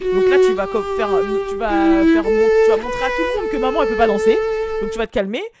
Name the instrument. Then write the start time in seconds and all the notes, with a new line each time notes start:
viola
0.00 F#4
0.56 G4
1.69 E4
2.24 A4
2.82 B4
3.37 A4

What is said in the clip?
Donc là, tu vas faire, tu vas faire, tu montrer à tout le monde que maman elle peut pas danser. Donc tu vas te calmer.